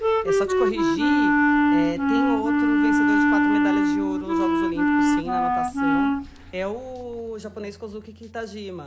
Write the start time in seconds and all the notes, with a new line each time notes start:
0.00 A4
0.25 G4
0.46 F#4
0.73 E4
0.96 D4
1.94 C#4
2.41 D4
4.25 E4
4.73 D4
5.23 B3
5.72 C#4